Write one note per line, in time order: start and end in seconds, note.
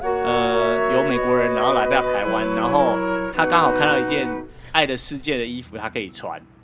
0.00 1.11 A#3
0.00 2.21 F#4
0.00 1.66 C#5
0.00 0.56 F#5
0.56 1.12 E5
1.11 2.22 B3
1.11 2.24 D#5
1.66 2.76 B4
2.21 3.33 F#3
2.21 3.32 E4
2.21 3.34 C#5
2.76 3.32 A#4
3.33 4.44 B2
3.33 4.45 D#4
3.33 4.46 F#4
3.33 4.46 B4